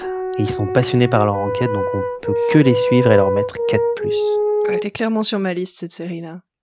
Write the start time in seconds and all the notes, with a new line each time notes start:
0.00 F#4
1.30 B4
2.23 A#4
2.61 B4
3.55 A#4
3.96 G#4